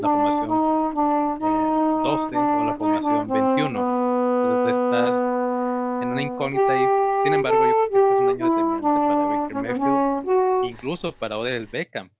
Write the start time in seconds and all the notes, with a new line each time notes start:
0.00 D4
0.46 D#4
0.93 D4
1.38 D#4
2.30 D4
2.77 D#4
3.01 D4
3.26 C4
3.71 B3
6.51 G4
7.45 A4
7.88 G4
8.36 E4
8.79 D4
9.51 C#4
9.65 B3
9.77 C#4
10.23 F#4